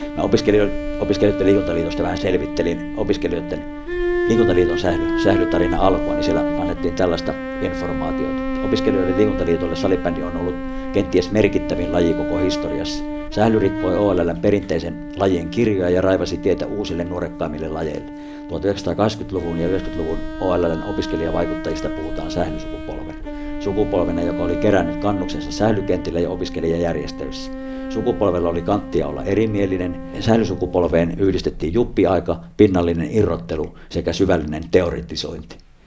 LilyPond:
\new Staff \with { instrumentName = "viola" } { \time 4/4 \tempo 4 = 62 d'1 | f'4 e'4 d'4 c'4~ | c'2.~ c'8. d'16~ | d'4.~ d'16 dis'4 d'4~ d'16~ |
d'1 | dis'1 | d'2. c'4~ | c'1 | }